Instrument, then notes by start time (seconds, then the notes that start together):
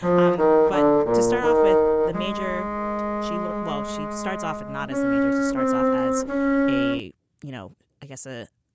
bassoon
0.02 F3
0.37 D#3
0.71 D3
1.04 A#2
1.41 D#3
2.13 G#3
4.88 C#4
5.55 C4
6.27 C#4